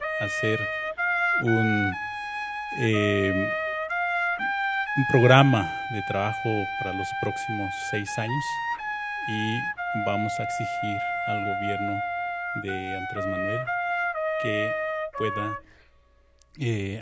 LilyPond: \new Staff \with { instrumentName = "trumpet" } { \time 4/4 \tempo 4 = 123 dis''2 f''4 fis''4 | gis''2 dis''2 | f''4 g''4 gis''4 g''4~ | g''1~ |
g''8 gis''8 ais''4 gis''2 | f''1~ | f''2 fis''4 dis''4 | f''4 dis''2 cis''4 | }